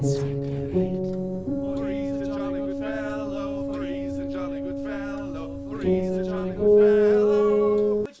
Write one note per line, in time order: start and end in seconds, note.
0.00 0.73 C#3
0.73 1.46 F#3
1.46 5.84 C#4
5.84 6.57 F#3
6.59 8.05 G#3